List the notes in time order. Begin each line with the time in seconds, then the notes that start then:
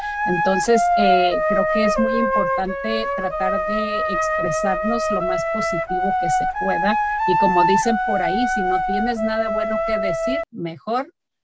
0.00 G#5
0.66 F5
1.30 D#5
1.96 C5
2.66 C#5
3.30 D#5
5.19 E5
5.86 F#5
6.53 G#5
7.18 A5
7.83 F#5
9.15 E5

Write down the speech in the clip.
Entonces, eh, creo que es muy importante tratar de expresarnos lo más positivo que se pueda y como dicen por ahí, si no tienes nada bueno que decir, mejor